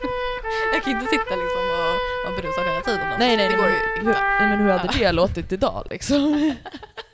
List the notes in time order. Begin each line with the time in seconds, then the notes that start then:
0.00 B4
0.43 A4
0.82 G4
1.04 A4
1.26 B4
2.43 C5
2.83 G4
3.26 A4
4.04 G4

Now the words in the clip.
jag kan inte sitta liksom och vara berusad hela tiden. Nej, nej, det nej, går men, ju hur, inte. nej, men hur hade Ja. det låtit idag liksom?